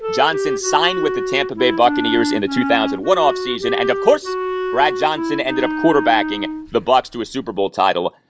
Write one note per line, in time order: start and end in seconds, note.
0.00 0.30 A4
0.30 0.60 G4
0.60 1.51 F#4
1.54 1.82 E4
1.82 2.42 D4
2.42 3.00 C#4
3.00 3.59 F#4
3.59 4.19 G4
4.22 5.12 F#4
5.12 5.42 E4
5.43 6.64 D#4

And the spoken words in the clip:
Johnson signed with the Tampa Bay Buccaneers in the 2001 offseason. And of course, Brad Johnson ended up quarterbacking the Bucs to a Super Bowl title